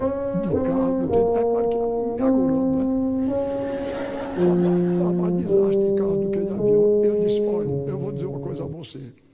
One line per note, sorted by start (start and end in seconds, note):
0.00 0.53 C#4
0.54 1.08 C4
1.10 2.18 A#3
2.18 3.27 C4
3.27 4.36 C#4
4.36 5.45 F3
5.47 6.56 G3
6.57 7.65 G#3
7.65 8.73 C#3